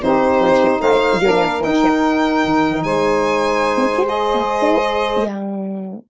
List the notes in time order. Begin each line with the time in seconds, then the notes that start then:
0.00 C4 D#4 G4 C5
0.80 A3 C5 F5
1.22 A#3 D4 A#4
1.61 D#4 G5
2.44 D#3
2.83 G#3 C5 G#5
4.05 G#4 D#5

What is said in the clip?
to worship, right? Journey of worship. yes Mungkin satu yang